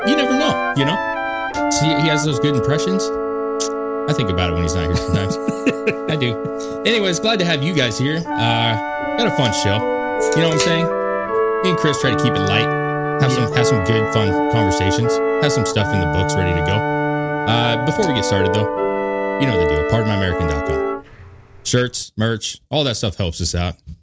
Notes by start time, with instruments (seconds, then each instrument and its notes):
0.00 tuba B3, trombone G4, horn D5, trumpet G5
0.41 trombone F4
0.75 tuba C#4, trombone E4, horn A4, trumpet A5
1.15 trumpet G5
1.52 trombone D4, tuba D4, trumpet F5
2.26 tuba A3, trombone C#4, trumpet E5
8.24 tuba D4, trombone D4, trumpet F#5
9.01 tuba C#4
9.75 tuba B3, horn B4
10.16 tuba A3
10.49 tuba G3, trombone E4, trumpet E5
10.89 trumpet D5
11.26 tuba A3, horn A4, trumpet C#5
12.00 tuba D3, trombone F#4, trumpet D5
13.51 tuba A3, trombone C#4, trumpet E5
14.24 tuba D4, trombone D4, trumpet F#5
14.99 tuba A3, trombone C#4, trumpet E5
15.76 tuba D3, trombone D4, trumpet F#5
17.25 tuba D4
17.62 tuba C#4
18.00 tuba B3, horn B4
18.36 tuba A3
18.75 tuba G3, trumpet E5
19.49 tuba A3, horn A4
20.28 trombone C#4
20.64 horn G4